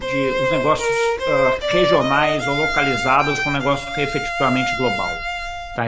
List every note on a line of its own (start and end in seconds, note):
0.01 0.77 C5
0.77 1.17 A#4
1.19 1.59 C5
1.61 2.00 D5
2.00 2.39 D#5
2.39 3.18 F5
3.18 3.58 G5
3.60 5.79 F5